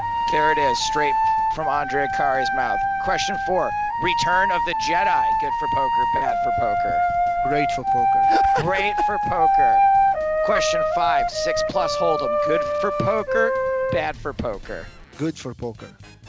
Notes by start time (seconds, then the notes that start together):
0.00 A#5
0.78 A5
1.59 G5
3.52 G#5
3.90 A#5
4.71 A5
5.49 A#5
6.24 F5
7.81 G5
8.60 G#5
9.37 G5
10.14 D#5
10.91 F5
11.31 D#5
11.72 D5
13.26 C5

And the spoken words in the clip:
There it is, straight from Andre Akkari's mouth. Question four. Return of the Jedi, good for poker, bad for poker. Great for poker. Great for poker. Question five. Six plus hold'em, good for poker, bad for poker. good for poker.